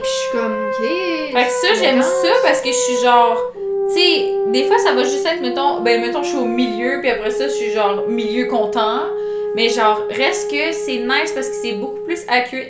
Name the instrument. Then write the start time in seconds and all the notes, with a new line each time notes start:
horn
0.00 C5
1.31 B4
1.77 C5
2.62 B4
3.54 G4
5.29 F4
7.06 G#4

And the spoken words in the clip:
Puis je suis comme, ok. Fait que ça, j'aime ça parce que je suis genre. Tu sais, des fois, ça va juste être, mettons, ben, mettons, je suis au milieu, puis après ça, je suis genre milieu content. Mais genre, reste que c'est nice parce que c'est beaucoup plus accurate.